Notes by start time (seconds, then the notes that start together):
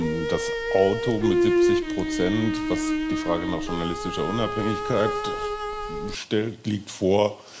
0.00 A#4
1.21 F4
1.82 D#4
3.66 G#4